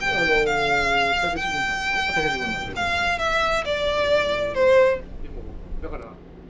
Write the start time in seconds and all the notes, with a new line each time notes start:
0.00 G5
0.46 F5
1.36 G5
2.75 F5
3.18 E5
3.65 D5
4.54 C5